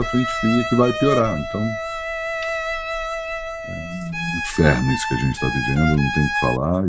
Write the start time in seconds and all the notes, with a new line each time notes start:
0.01 E5
0.82 D#5
1.24 E5
4.12 G#5
4.52 A5
5.36 G#5
5.76 F5
5.97 G#5